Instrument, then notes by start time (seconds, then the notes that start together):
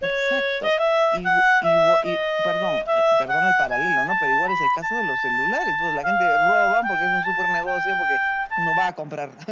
clarinet
0.01 C#5
0.62 D#5
0.78 E5
1.24 F#5
1.63 E5
2.03 D#5
2.86 E5
3.27 F#5
3.68 G#5
4.08 A5
4.47 B5
4.81 A5
6.02 F5
6.82 G5
7.23 A5
7.65 G5
8.50 A5